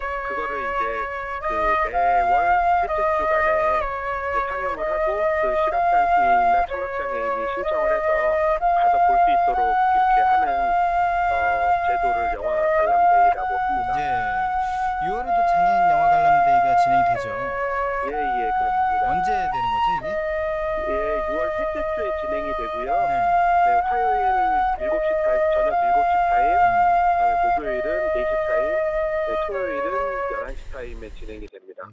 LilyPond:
\new Staff \with { instrumentName = "flute" } { \time 4/4 \tempo 4 = 63 cis''4. dis''8 f''4 dis''4 | cis''4 dis''4 f''4 cis''4 | dis''4 f''4 fis''4 f''4~ | f''4 dis''8 f''8 fis''2 |
f''2 cis''4 fis''4~ | fis''8 ais''8 dis''2. | f''4 fis''4 dis''4 f''4~ | f''4 dis''2 cis''4 | }